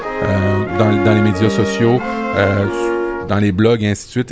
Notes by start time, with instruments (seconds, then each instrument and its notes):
0.00 double bass C4, trombone D#4, viola G#4, trumpet D#5
0.36 viola F#4
0.66 trombone C#4, double bass C#4, viola F4, trumpet F5
1.32 double bass G3, viola A#4, trumpet D#5
1.96 double bass A3, viola C5, trumpet F5
2.03 trombone C4
2.62 double bass A#3, trombone C#4, viola F4, trumpet A#4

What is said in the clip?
dans, dans, les médias sociaux, dans les blogs et ainsi de suite.